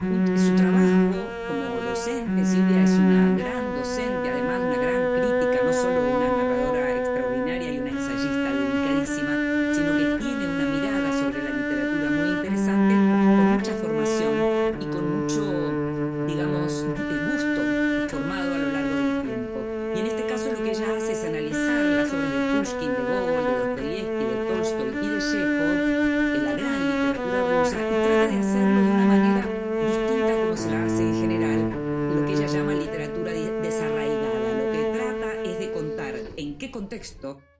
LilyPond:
\new Staff \with { instrumentName = "cello" } { \time 4/4 \tempo 4 = 53 fis4 ais4 fis4 b4~ | b2. cis'4 | d'4 cis'4 d'4 g4 | a4 d2 d'4 |
cis'4 a2 d'8 cis'8 | b4 a4 d'4. cis'8 | b8 a8 g4 a4 a,4 | d4 a2. | }